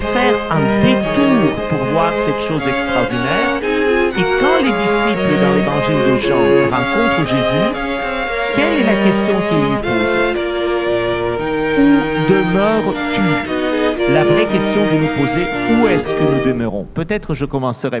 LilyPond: <<
  \new Staff \with { instrumentName = "violin" } { \time 4/4 \tempo 4 = 116 dis''1~ | dis''4 f''4 fis''4 gis''4 | fis''4 f''4 dis''2 | cis''4 f''4 dis''4 f''4~ |
f''4 dis''2 f''4 | d''2 g''2~ | g''4 f''4 dis''4 d''4 | dis''4 f''2 dis''4 | }
  \new Staff \with { instrumentName = "violin" } { \time 4/4 c''4 ais'8 c''8 cis''4 c''4~ | c''4 cis''8 c''8 cis''4 gis'4 | ais'8 c''8 cis''2 c''4 | gis'4 cis''4 dis''4 cis''4~ |
cis''2. c''4 | ais'1~ | ais'2 fis'8 gis'8 ais'4~ | ais'2~ ais'8 gis'8 g'4 | }
  \new Staff \with { instrumentName = "viola" } { \time 4/4 gis'4 ais'4 gis'8 g'8 gis'4~ | gis'2 cis'4 dis'8 f'8 | fis'4 gis'4 ais'4 gis'8 fis'8 | f'4 gis'2. |
ais'2 gis'4 f'4~ | f'2 dis'2~ | dis'4 d'4 dis'4 f'4 | dis'2 d'4 ais4 | }
  \new Staff \with { instrumentName = "cello" } { \time 4/4 gis4 g4 dis4 gis4~ | gis4 cis'4 ais4 c'4 | ais4 gis4 fis4 gis4 | cis4 cis'4 c'4 cis'8 c'8 |
ais8 gis8 g4 gis4 a4 | ais4 ais,4 dis2~ | dis4 ais4 b4 ais8 gis8 | g8 dis8 ais4 ais,4 dis4 | }
>>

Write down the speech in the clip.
faire un détour pour voir cette chose extraordinaire. Et quand les disciples dans l'évangile de Jean rencontrent Jésus, quelle est la question qu'ils lui posent? Où demeures-tu? La vraie question de nous poser, où est-ce que nous demeurons? Peut-être je commencerai